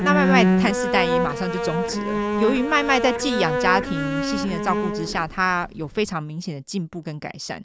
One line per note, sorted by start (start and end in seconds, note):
0.00 0.64 F#3
0.66 1.29 B3
1.29 1.92 A#3
1.92 2.56 G#3
2.56 3.19 A#3
3.19 3.83 B3
3.84 4.48 C#4
4.48 5.12 G#3